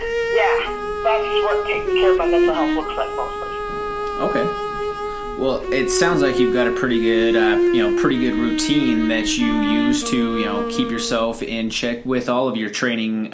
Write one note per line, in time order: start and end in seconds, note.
0.00 0.62 A#4
0.64 1.87 G#4
1.87 2.18 F#4
2.22 2.53 F4
2.53 2.80 D#4
2.80 5.62 G#4
5.63 6.88 F#4
6.91 8.13 F4
8.13 9.38 D#4
9.38 10.01 D4
10.01 11.26 A#3